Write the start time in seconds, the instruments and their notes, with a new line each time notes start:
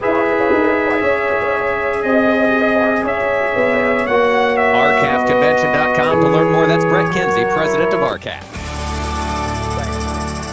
0.00 tuba E4, trombone G#4, horn B4, trumpet E5
0.52 tuba D#4
1.01 tuba C#4, horn C#5
2.02 tuba C4, trumpet D#5, horn D#5
3.04 tuba C#4, horn C#5, trumpet E5
3.56 tuba B3
4.06 tuba A#3, trombone F#4, trumpet F#5
4.57 trumpet E5
5.08 tuba B3, horn B4, trumpet D#5
6.08 tuba E3, trombone G#4, trumpet C#5
7.10 tuba F#3, trombone F#4, horn A#4
7.60 trombone E4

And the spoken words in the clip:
talk about their fights for the, the ability to farm and keep people fed. RCALFconvention.com to learn more. That's Brett Kenzy, president of R-CALF.